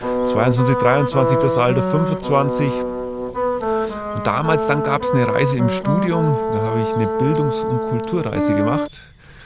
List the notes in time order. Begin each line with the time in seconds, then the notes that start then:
0.00 B2
0.56 B3
1.10 E3
1.66 F#3
2.20 B2
3.33 B3
3.60 A3
3.88 G#3
4.42 A3
4.99 B3
5.58 F#3
5.82 G3
6.09 A3
8.33 D4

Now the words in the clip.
22, 23 das Alter, 25. Und damals dann gab es eine Reise im Studium, da habe ich eine Bildungs- und Kulturreise gemacht.